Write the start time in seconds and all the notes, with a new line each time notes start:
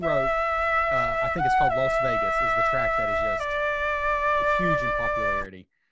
0.01 E5
1.37 F#5
1.69 E5
3.39 D5